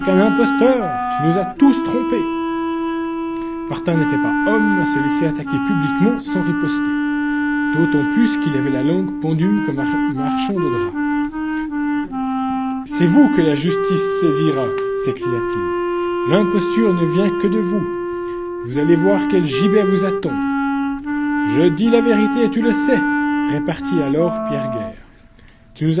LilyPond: \new Staff \with { instrumentName = "clarinet" } { \time 4/4 \tempo 4 = 77 cis'4 b4 e'2~ | e'4 d'2 cis'4 | d'1 | dis'8 d'8 c'8 f'8 d'8 dis'8 d'8 c'8~ |
c'8 d'4 g'2 f'8~ | f'1 | d'4 g'4 cis'4 d'4 | cis'4 d'4. cis'8 a4 | }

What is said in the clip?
qu'un imposteur. Tu nous as tous trompés. Martin n'était pas homme à se laisser attaquer publiquement sans riposter d'autant plus qu'il avait la langue pendue comme un marchand de drap. C'est vous que la justice saisira, s'écria-t-il. L'imposture ne vient que de vous. Vous allez voir quel gibet vous attend. Je dis la vérité et tu le sais, répartit alors Pierre Guerre. Tu nous